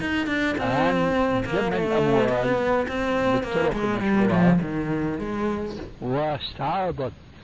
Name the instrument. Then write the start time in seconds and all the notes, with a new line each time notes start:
cello
0.00 D#4
0.26 D4
0.57 C4
1.45 A#3
1.72 A3
2.28 B3
2.87 C4
3.43 A#3
3.72 G#3
4.00 G3
4.31 F3
4.61 D#3
5.18 G#3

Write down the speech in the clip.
عن جمع الأموال بالطرق المشروعة واستعاضت